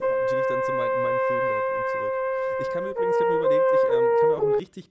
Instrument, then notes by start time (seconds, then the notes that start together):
horn
0.00 C5
2.96 A#4
3.43 C5
3.89 A#4
4.38 G#4